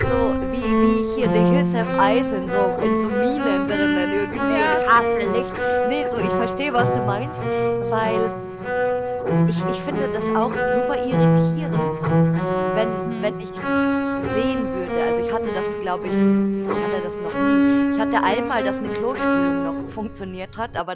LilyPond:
\new Staff \with { instrumentName = "double bass" } { \time 4/4 \tempo 4 = 97 c'4 a4 f4 c'4 | b8 a8 b8 cis'8 d'4 cis'8 b8 | ais8 fis8 b4 fis4 b,4 | ais4 fis4 b4 e8 fis8 |
gis8 a8 b4 e4 dis8 e8 | fis2 cis'4 c'4 | ais4 gis4 g4 gis4 | cis'4. ais8 c'8 gis8 cis'4 | }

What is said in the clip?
so wie, wie hier The Hills Have Eyes in so, in so Minen drinnen irgendwie Ja. und ich hasse Licht. Nee, so, ich verstehe, was du meinst, weil ich, ich finde das auch super irritierend, wenn, Hm. wenn ich sehen würde. Also ich hatte das, glaube ich, ich hatte das noch nie. Ich hatte einmal, dass eine Klospülung noch funktioniert hat, aber